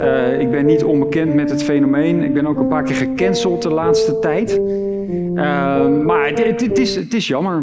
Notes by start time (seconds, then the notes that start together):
0.00 A#3
0.62 A3
1.26 D4
2.55 C4
3.18 A#3
3.82 A3
4.46 G3
5.07 F3
5.74 A#3
6.04 A3
6.34 A#3
6.68 G3